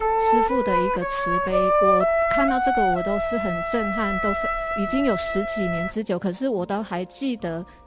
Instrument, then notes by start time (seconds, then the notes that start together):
flute
0.00 A4
0.48 B4
1.00 C#5
1.51 D5
1.99 E5
2.48 F#5
2.95 E5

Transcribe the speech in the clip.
师父的一个慈悲。我看到这个，我都是很震撼，都已经有十几年之久，可是我都还记得，